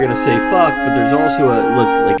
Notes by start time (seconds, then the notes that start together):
0.00 C4 D#4 G#4 G#5
0.75 C#4 F5
1.44 A#3 A#4 G5